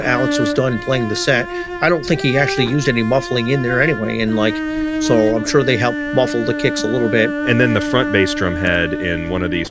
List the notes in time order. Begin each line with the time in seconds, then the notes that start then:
0.04 D4
0.55 F4
2.13 G4
2.69 F4
4.28 D#4
5.35 D4